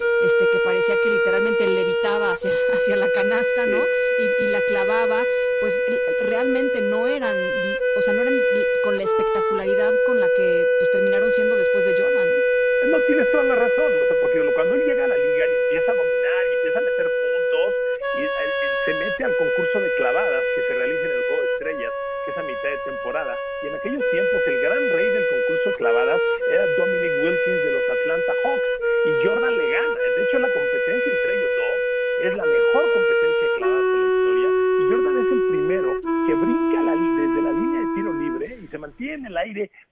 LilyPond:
\new Staff \with { instrumentName = "clarinet" } { \time 4/4 \tempo 4 = 50 ais'2 b'2~ | b'2 c''8 b'4 a'8 | b'1~ | b'2. cis''4 |
b'2 cis''2 | b'4. ais'8 b'2 | ais'4 b'2 ais'4 | fis'2 e'2 | }